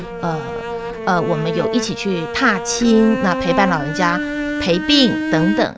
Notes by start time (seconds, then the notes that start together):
0.00 A#3
0.94 A3
1.87 A#3
2.83 C4
3.75 D4
4.70 D#4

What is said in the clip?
呃呃，我们有一起去踏青，那陪伴老人家陪病等等。